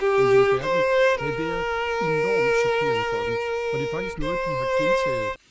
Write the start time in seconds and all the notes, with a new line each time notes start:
0.00 G4
0.62 C5
1.17 A#4
4.21 C5